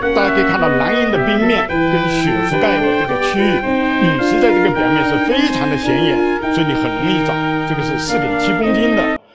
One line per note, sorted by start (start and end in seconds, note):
0.00 0.56 A#3
0.00 0.57 C#4
0.00 1.11 F#4
0.00 0.27 F#5
0.27 0.55 E5
0.57 1.68 B3
0.57 1.12 B3
0.57 1.16 D#5
1.11 1.39 G3
1.11 1.39 G4
1.11 1.68 E5
1.40 1.68 F#3
1.40 1.68 A4
1.68 2.24 E3
1.68 2.51 E4
1.68 2.24 B4
1.68 4.17 G5
2.24 2.50 F3
2.24 2.52 A4
2.50 2.78 G3
2.50 3.06 D4
2.50 2.79 B4
2.78 3.05 A3
2.78 3.07 C5
3.07 3.34 B3
3.07 3.35 G4
3.07 3.35 D5
3.34 3.62 G3
3.34 3.63 F4
3.34 3.62 B4
3.62 4.17 C4
3.62 4.18 D#4
3.62 4.45 C5
4.17 4.73 D4
4.17 4.74 F4
4.17 4.73 F5
4.47 5.30 A#4
4.75 5.85 D#4
4.75 5.02 D#4
4.75 5.30 G5
5.02 5.28 D4
5.28 5.82 C4
5.28 5.85 C5
5.28 6.41 G#5
5.82 6.37 D4
5.82 6.40 F4
5.82 8.90 A#4
6.40 8.06 D#4
6.40 6.96 D#4
6.40 8.08 G5
6.96 8.07 D#3
8.06 8.63 A#3
8.06 8.62 D4
8.06 8.62 F5
8.62 9.16 C4
8.62 9.16 D#4
8.62 9.16 D#5
8.90 9.16 A4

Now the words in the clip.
大家可以看到蓝银的冰面跟雪覆盖的这个区域，陨石在这个表面是非常的显眼，所以你很容易找。这个是四点七公斤的。